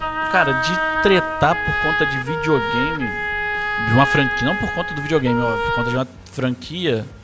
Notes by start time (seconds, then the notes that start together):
0.00 D#4
1.50 G#4
2.26 A#4
2.99 G#4
5.25 A#4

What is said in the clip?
cara, de tretar por conta de videogame, de uma franquia, não por conta do videogame, ó, por conta de uma franquia,